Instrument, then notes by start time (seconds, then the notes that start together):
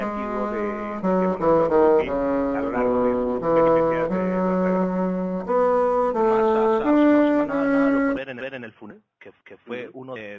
bassoon
0.00 G#3
1.02 F#3
1.39 E3
1.69 D#3
2.05 C#3
2.71 B2
3.41 E3
4.08 F#3
5.45 B3
6.13 A3
6.83 D4
7.47 C#4